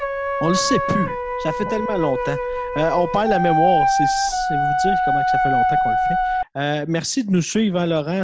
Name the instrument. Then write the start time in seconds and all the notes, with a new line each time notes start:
flute
0.00 C#5
1.06 B4
3.23 G5
4.30 F#5